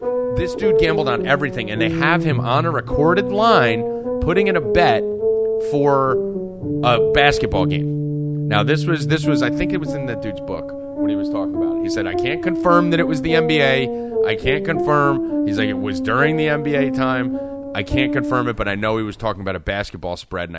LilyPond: \new Staff \with { instrumentName = "tuba" } { \time 4/4 \tempo 4 = 104 b4 a8 gis8 fis4 e4 | b,4 b4 ais4 b8 a8 | gis4 a4. g8 fis8 d8 | a4 d2. |
d'4 cis'2 d'4 | e'4 f'8 e'8 d'8 c'8 ais4~ | ais8 a8 g8 f'8 e'8 d'8 c'4 | ais4 c'4 cis'4 d'4 | }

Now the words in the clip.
this dude gambled on everything, and they have him on a recorded line putting in a bet for a basketball game. Now this was this was I think it was in that dude's book when he was talking about it. He said I can't confirm that it was the NBA. I can't confirm. He's like it was during the NBA time. I can't confirm it, but I know he was talking about a basketball spread, and